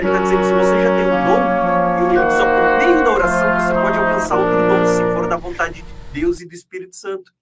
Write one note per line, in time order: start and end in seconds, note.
0.00 1.61 F#3
0.00 2.14 C#4
0.00 1.07 F#4
0.00 1.06 A#4
1.06 3.21 A#3
1.06 2.13 C#5
1.61 2.14 F3
2.14 3.21 D#3
2.14 3.19 F#4
2.14 4.28 C5
3.19 4.28 F3
3.19 4.30 A3
3.19 3.73 F4
3.75 4.28 D#4
4.28 5.35 A#2
4.28 5.38 F3
4.28 5.36 D4
4.28 5.36 A#4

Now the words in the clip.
Ele está dizendo: se você já tem um dom, ele diz: ó, por meio da oração você pode alcançar outro dom, se for da vontade de Deus e do Espírito Santo.